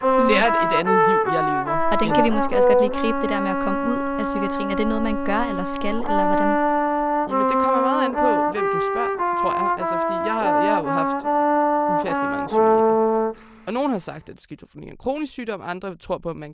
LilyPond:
\new Staff \with { instrumentName = "trombone" } { \time 4/4 \tempo 4 = 144 c'4 e'4 a'4 fis'4 | e'4 d'8 cis'8 b4 cis'4~ | cis'1~ | cis'2~ cis'8 d'4.~ |
d'4. c'2 d'8~ | d'8 g'4. f'4. e'8~ | e'4 d'4 cis'4 d'4~ | d'4 cis'4 a2 | }